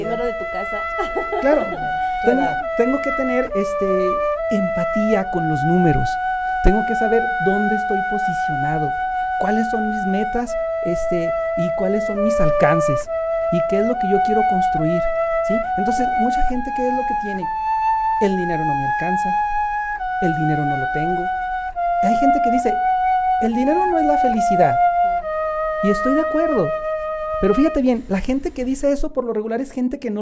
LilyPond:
\new Staff \with { instrumentName = "flute" } { \time 4/4 \tempo 4 = 69 e''2 fis''4 e''4 | d''4 e''4 fis''2~ | fis''1 | e''2 d''4 e''4 |
fis''4 e''4 fis''4 gis''4 | a''4 gis''2 fis''4~ | fis''4 f''4 fis''4 gis''8 fis''8 | f''4 dis''2. | }